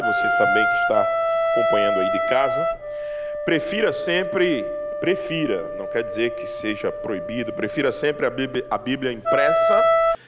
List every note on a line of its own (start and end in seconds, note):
0.00 0.91 F5
0.91 2.75 E5
2.75 9.21 D5
9.24 10.15 E5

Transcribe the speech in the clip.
e você também que está acompanhando aí de casa, prefira sempre, prefira, não quer dizer que seja proibido, prefira sempre a Bíblia, a Bíblia impressa,